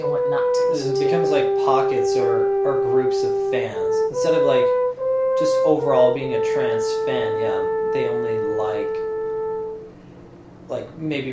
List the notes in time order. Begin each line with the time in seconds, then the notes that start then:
0.00 B4
0.80 G4
3.72 A4
4.12 B4
4.97 C5
5.78 A#4
6.20 A4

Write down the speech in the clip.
and what not to listen it to It becomes like pockets or or groups of fans instead of like just overall being a trans fan yeah they only like like maybe